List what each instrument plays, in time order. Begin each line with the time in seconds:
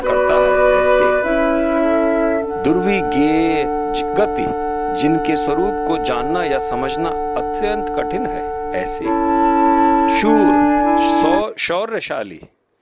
0.00 bassoon B3, clarinet F#4, oboe B4, flute D5
1.23 bassoon C#4, clarinet E4, flute E5
1.81 oboe A4
2.40 clarinet D4, bassoon D4, flute F#5
9.01 bassoon C#4, clarinet E4, flute A5
10.21 bassoon D4, clarinet D4, flute G#5
10.82 clarinet E4